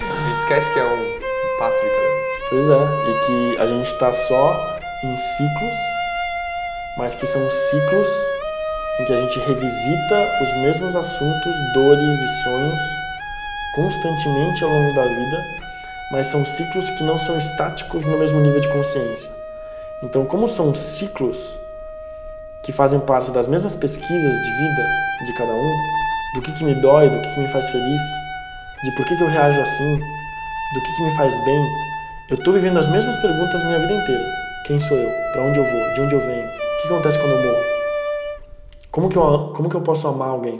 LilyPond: \new Staff \with { instrumentName = "violin" } { \time 4/4 \tempo 4 = 50 ais'4 c''4 cis''4 dis''4 | f''2 cis''4 dis''4 | f''4 fis''2 gis''4~ | gis''4 fis''2 cis''4 |
dis''1 | g''4 a''4 fis''2 | gis''4 a''2 fis''4~ | fis''4 e''4. d''4. | }